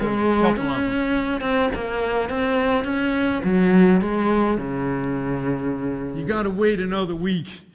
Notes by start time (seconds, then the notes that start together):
0.00 G#3
0.56 C#4
1.41 C4
1.74 A#3
2.29 C4
2.84 C#4
3.43 F#3
4.01 G#3
4.57 C#3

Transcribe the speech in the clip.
those, couple of them. You got to wait another week.